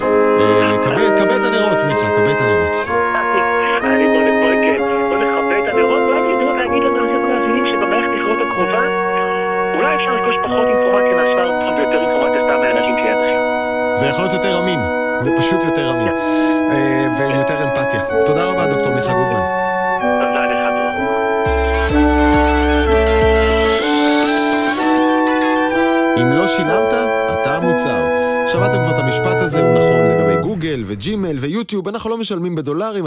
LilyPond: <<
  \new Staff \with { instrumentName = "trumpet" } { \time 4/4 \tempo 4 = 63 gis'4 ais'4 c''4 cis''4 | dis''4 f''2 cis''4~ | cis''2. dis''4 | fis''1 |
gis''2. fis''4 | a''4 g''2 fis''4 | e''4 fis''8 g''8 a''4 g''8 fis''8 | g''4 gis''4 fis''4 e''4 | }
  \new Staff \with { instrumentName = "horn" } { \time 4/4 dis'2 gis'4 ais'4 | gis'2 f'2~ | f'4 ais'2 b'4~ | b'1~ |
b'2 cis''2~ | cis''4 d''4 a'2~ | a'2 b'2 | cis''4 b'4. a'8 gis'4 | }
  \new Staff \with { instrumentName = "trombone" } { \time 4/4 c'4 dis'2 f'4 | dis'4 cis'4 c'4 cis'4~ | cis'4 fis'2. | dis'1 |
e'2. cis'4 | fis'2 e'4 d'4 | a4 d'8 e'8 fis'4 e'4~ | e'2 dis'4 b4 | }
  \new Staff \with { instrumentName = "tuba" } { \time 4/4 gis4 g4 gis4 ais4 | c'4 cis'4 a4 ais4~ | ais4 fis2 b4~ | b1 |
e'4 dis'4 cis'4 a8 gis8 | fis4 b4 cis'4 d'4 | cis'4 d'4 dis'4 e'4 | a4 b4 b,4 e4 | }
>>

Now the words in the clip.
אה, כבה את הנרות, מיכה, כבה את הנרות. אני בוא, בוא, כן, בוא נכבה את הנרות, ואולי זו הזדמנות להגיד למאזינים שבמערכת בחירות הקרובה, אולי אפשר לרכוש פחות אינפורמציה מהסמארטפון ויותר אינפורמציה סתם מהאנשים שלידכם. זה יכול להיות יותר אמין. זה פשוט יותר אמין. כן. אה, ועם יותר אמפתיה. תודה רבה, דוקטור מיכה גודמן. תודה לך, דרור. אם לא שילמת, אתה המוצר. שמעתם כבר את המשפט הזה, הוא נכון לגבי גוגל וג'ימל ויוטיוב, אנחנו לא משלמים בדולרים,